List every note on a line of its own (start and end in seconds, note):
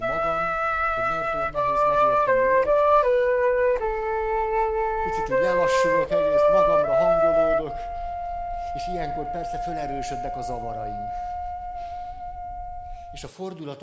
0.00 1.52 E5
1.53 2.26 D5
2.26 2.64 C5
2.65 3.02 D5
3.02 3.78 B4
3.79 5.30 A4
5.30 6.06 C5
6.09 6.83 D5
6.83 7.59 E5
7.59 13.28 F5